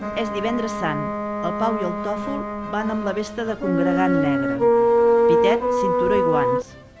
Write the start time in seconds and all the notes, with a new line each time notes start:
0.00 G#3
3.60 C#4
4.58 A#3
5.59 B3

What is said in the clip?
és divendres sant. El Pau i el Tòfol van amb la vesta de congregant negre. Pitet, cinturó i guants.